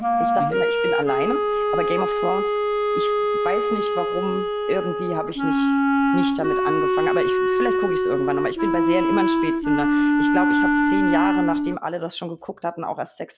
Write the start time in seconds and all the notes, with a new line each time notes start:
0.00 A#3
0.50 A#4
1.04 G#4
5.35 C#4
6.40 F#4
8.55 E4
9.61 D4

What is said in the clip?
Ich dachte mhm. immer, ich bin alleine, aber Game of Thrones, ich weiß nicht warum, irgendwie habe ich nicht nicht damit angefangen, aber ich, vielleicht gucke ich es irgendwann nochmal. Ich bin bei Serien immer ein Spätzünder. Ich glaube, ich habe zehn Jahre, nachdem alle das schon geguckt hatten, auch erst Sex